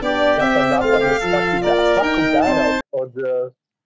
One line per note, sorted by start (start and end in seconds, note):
0.00 0.40 B3
0.00 0.39 D4
0.00 0.79 G4
0.00 0.39 D5
0.39 1.20 C4
0.39 0.80 C4
0.39 0.79 E5
0.79 1.22 A3
0.79 0.99 F4
0.79 1.61 F5
0.99 1.20 G4
1.20 1.62 F3
1.20 2.01 F4
1.20 1.60 A4
1.62 2.01 A#3
1.62 2.43 A#4
1.62 2.02 D5
2.01 2.81 D#4
2.01 2.42 D#4
2.01 2.41 G5
2.41 2.81 C4
2.41 2.81 C5
2.41 2.81 A5